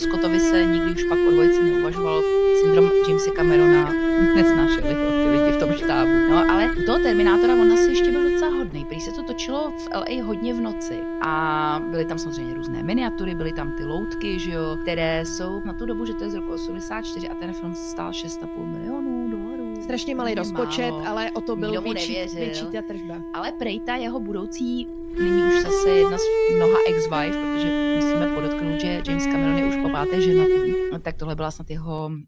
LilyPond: \new Staff \with { instrumentName = "viola" } { \time 4/4 \tempo 4 = 62 e'4 f'4 g'4. f'8 | e'4 d'4 e'4 f'4~ | f'4 e'2.~ | e'1~ |
e'1~ | e'1~ | e'2 f'8 g'8 a'4 | d'2 cis'4 fis'4 | }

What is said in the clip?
Scottovi se nikdy už pak o dvojici neuvažovalo. Syndrom Jamesa Camerona nesnášeli ho ty lidi v tom štábu. No ale u toho Terminátora on asi ještě byl docela hodný. Prý se to točilo v LA hodně v noci. A byly tam samozřejmě různé miniatury, byly tam ty loutky, že jo, které jsou na tu dobu, že to je z roku 84 a ten film stál 6,5 milionů dolarů. Strašně malý rozpočet, málo. ale o to byl větší, větší ta tržba. Ale prej ta jeho budoucí nyní už zase jedna z mnoha ex-wife, protože musíme podotknout, že James Cameron je už po páté ženatý, tak tohle byla snad jeho